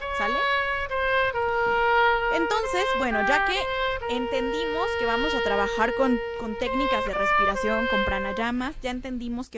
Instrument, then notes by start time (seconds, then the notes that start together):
oboe
0.00 C#5
0.89 C5
1.33 A#4
2.62 C5
3.10 G4
3.55 C5
4.00 A#4
6.64 C5
7.12 D5
7.54 C5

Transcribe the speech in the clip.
¿Sale? Entonces, bueno, ya que entendimos que vamos a trabajar con, con técnicas de respiración, con pranayamas, ya entendimos que